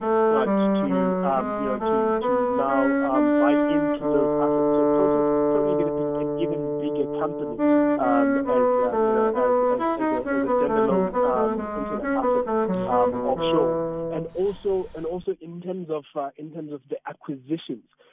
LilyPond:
\new Staff \with { instrumentName = "bassoon" } { \time 4/4 \tempo 4 = 135 a4 g4 fis4 gis4 | a4 b4 cis'4 d'4~ | d'4 d2.~ | d1~ |
d4 d'4 cis'4 b4 | a4 b4 e'8 dis'8 cis'8 b8 | a8 fis8 b8 a8 gis4 cis'8 b8 | a8 fis8 b8 b,8 e2 | }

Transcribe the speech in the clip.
uh, to um, you know to to now um, buy into those assets. So Prosus is probably going to be an even bigger company um, as uh, you know as as as a as a standalone um, internet asset Yeah. um, offshore, and also and also in terms of uh, in terms of the acquisitions,